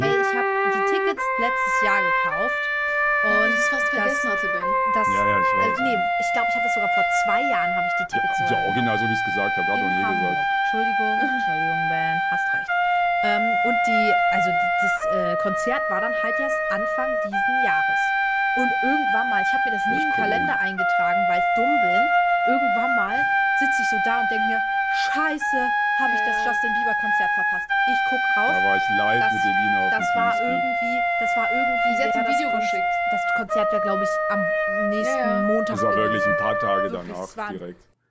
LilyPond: \new Staff \with { instrumentName = "trumpet" } { \time 4/4 \tempo 4 = 52 g'4 c''4 d''2 | c''4 f''2 g''4~ | g''2. f''4~ | f''4 dis''2 g''4~ |
g''2 f''2 | g''2 gis''2 | g''2 f''2~ | f''4 dis''2 d''4 | }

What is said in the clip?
Ey, ich habe die Tickets letztes Jahr gekauft. Da, wo Und es fast das- vergessen hatte, Ben. Das, Ja, ja, ich weiß. Äh, nee, ich glaube, ich habe das sogar vor zwei Jahren habe ich die Ja, Tickets ja, sogar original, so wie ich es gesagt habe, gerade noch nie Hamburg. gesagt. Entschuldigung, Entschuldigung, Ben, hast recht. Ähm, und die, also das äh, Konzert war dann halt erst Anfang diesen Jahres. Und irgendwann mal, ich habe mir das nie Durch im. Kalender eingetragen, weil ich dumm bin. Irgendwann mal sitze ich so da und denke mir, Scheiße, habe ich Ja, das. Justin Bieber Konzert verpasst. Ich guck rauf. Da war ich live mit Elina auf Das dem war Teamspeak. irgendwie, das war irgendwie. Sie hat ein Video das geschickt. Das Konzert wäre, glaube ich, am nächsten Ja, ja. Montag. Das war wirklich ein paar Tage Wirklich, danach es war- direkt.